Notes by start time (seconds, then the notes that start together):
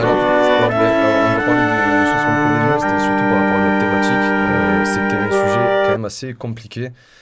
0.00 B3 D4 F#4 D5
0.67 C#4 E4 A4 E5
1.37 D4 F#5
2.11 D3
2.80 G3 A#4 G5
5.26 G4 D5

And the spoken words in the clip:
Alors, alors, ben, alors, on va parler de, de choses qu'on connaît nous, c'était surtout par rapport à notre thématique. Euh, C'était un sujet quand même assez compliqué.